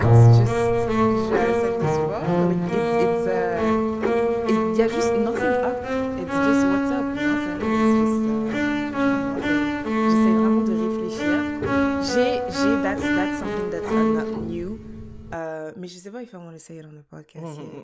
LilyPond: \new Staff \with { instrumentName = "double bass" } { \time 4/4 \tempo 4 = 134 ais,4 ais4 a4 ais4 | dis4 f4 ais2 | a4 ais4 a4 ais4 | b4 c'4 cis'2 |
d'4 a2 d'4 | cis'4 d'4 a2~ | a4 d'4 cis'4 b4 | cis'4 d'4 gis4 a4 | }